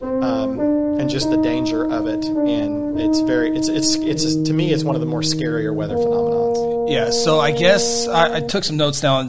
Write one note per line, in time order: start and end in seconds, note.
0.01 0.57 C4
0.57 1.16 D4
1.21 2.35 D#4
2.35 2.94 D4
2.94 4.11 D#4
4.11 5.88 D#3
5.89 8.51 A#3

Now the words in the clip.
Um, and just the danger of it, and it's very, it's, it's, it's, to me, it's one of the more scarier weather phenomenons. Yeah. So I guess I, I took some notes down.